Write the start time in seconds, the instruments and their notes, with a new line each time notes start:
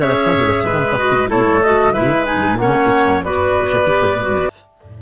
0.00 bassoon C#4, clarinet G#4, oboe C#5, flute E5
0.62 bassoon G#3, oboe B4
0.96 clarinet F#4, flute D#5
1.28 bassoon A3, clarinet E4, oboe A4, flute C#5
1.62 clarinet F#4, flute D#5
1.93 bassoon G#3, clarinet E4, oboe B4, flute E5
2.25 clarinet D#4, flute G#5
2.56 bassoon A#3, clarinet C#4, oboe C#5, flute F#5
3.23 bassoon B3, clarinet F#4, oboe B4, flute D5
3.85 clarinet G4
4.21 clarinet F#4